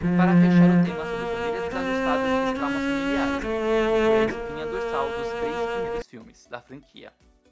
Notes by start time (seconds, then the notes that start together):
0.02 F3
0.86 A#3
1.71 C4
2.56 C#4
3.42 A3
4.30 A#3